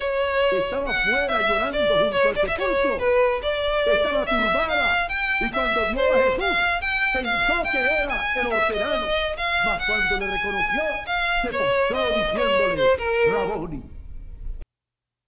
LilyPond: \new Staff \with { instrumentName = "violin" } { \time 4/4 \tempo 4 = 141 cis''2 fis''4 e''4 | d''4 cis''8 d''16 e''16 cis''4 b'4 | d''2 e''4 f''4 | g''4 e''4 c''4 f''4 |
g''4 f''4 g''4 gis''4 | e''8 dis''4. f''4 fis''4 | gis''2 f''4 cis''4 | dis''4 cis''4 c''8 ais'4. | }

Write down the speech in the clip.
estaba fuera llorando junto al sepulcro. Estaba turbada y cuando vio a Jesús pensó que era el hortelano, mas cuando le reconoció se postró diciéndole, Raboni.